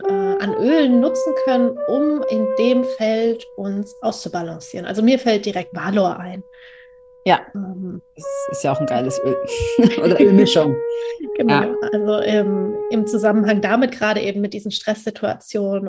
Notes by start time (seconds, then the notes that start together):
0.02 G4
0.46 A4
0.66 B4
0.89 C5
1.76 D5
2.17 C5
3.03 B4
8.21 C#5
8.64 D#5
9.08 C#5
9.48 A#4
11.23 G#4